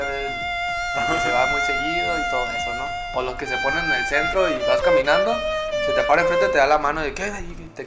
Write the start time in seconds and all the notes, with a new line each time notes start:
0.00 F5
3.44 G5
4.12 F5
4.36 D#5
4.59 D5
4.81 C5
5.05 D5
5.27 D#5
5.70 D5
6.17 C5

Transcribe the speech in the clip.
a veces que se va muy seguido y todo eso, ¿no? O los que se ponen en el centro y vas caminando, se te para enfrente, te da la mano y ¿qué? Te